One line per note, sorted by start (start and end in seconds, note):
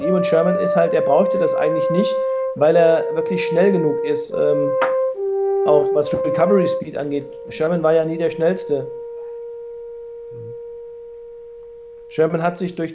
0.00 0.85 D5
0.85 2.56 C5
2.57 4.29 A#4
4.30 5.14 C5
5.14 6.00 G4
6.02 6.84 C5
6.84 12.84 A#4